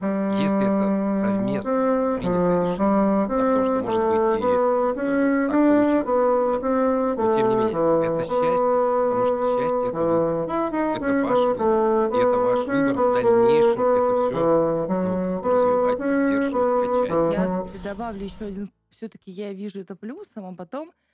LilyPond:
\new Staff \with { instrumentName = "bassoon" } { \time 4/4 \tempo 4 = 109 g2. c'4 | f4 g4 c'4 a4 | b4 cis'4 d'4 b4 | c'4 a4 e4 b4~ |
b2 e4 e'8 dis'8 | cis'8 b8 a4 b4 cis'8 b8 | ais4 b4 e4 fis4 | b4 cis'4 b4 e8 fis8 | }